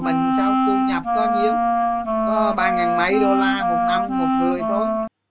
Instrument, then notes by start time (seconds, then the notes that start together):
clarinet
0.00 C4
1.03 A#3
2.04 A3
2.57 A#3
3.08 C4
3.58 A#3
4.08 C4
4.57 A3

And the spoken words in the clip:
mình? Sao thu nhập có nhiêu? Có ba ngàn mấy đô la một năm một người thôi.